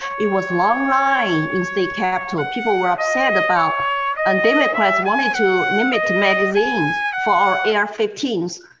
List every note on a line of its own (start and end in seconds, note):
0.00 2.37 C#5
2.37 2.96 F#5
2.97 3.55 D#5
3.55 4.15 C#5
4.16 4.74 D#5
4.74 5.03 E5
5.05 5.34 G#5
5.34 5.92 F#5
5.92 6.52 D#5
6.54 7.12 G#5
7.12 7.72 F#5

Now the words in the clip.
It was long line in state capitol. People were upset about, and Democrats wanted to limit magazines for our AR-15s.